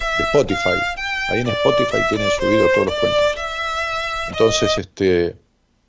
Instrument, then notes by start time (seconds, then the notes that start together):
violin
0.00 E5
0.48 F5
0.96 G5
1.45 D5
1.91 E5
2.15 D5
2.38 C5
2.87 D5
3.36 E5
4.33 D#5